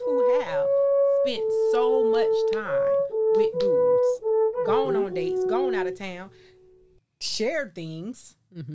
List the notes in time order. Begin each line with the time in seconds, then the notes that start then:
0.00 B4
0.45 C#5
1.34 A4
2.65 C#5
3.10 A4
3.52 B4
4.21 A4
4.53 B4
4.64 A4
4.85 G4
5.10 F#4